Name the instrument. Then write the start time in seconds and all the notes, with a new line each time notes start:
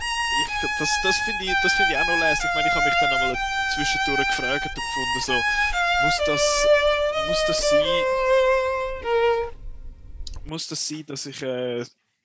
violin
0.00 A#5
0.48 G#5
1.46 G5
1.93 G#5
2.40 F5
3.33 G5
4.76 A#5
5.27 G#5
5.72 F5
6.18 D5
7.12 D#5
7.61 D5
7.84 C5
9.02 A#4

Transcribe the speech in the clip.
ich, das, das finde ich, find ich auch noch lässig. Ich meine, ich habe mich dann einmal zwischendurch gefragt und gefunden, so, muss das, muss das sein, muss das sein, dass ich, äh,